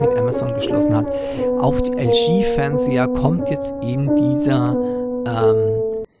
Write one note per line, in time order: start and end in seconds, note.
0.00 0.32 B3
0.32 0.66 C#4
0.69 1.03 D4
1.03 1.36 C#4
1.37 2.04 B3
2.04 2.70 A#3
2.70 3.38 B3
3.38 4.05 C#4
4.07 4.71 D4
4.71 5.38 B3
5.38 6.05 A3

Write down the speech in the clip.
mit Amazon geschlossen hat. Auf die LG-Fernseher kommt jetzt eben dieser ähm,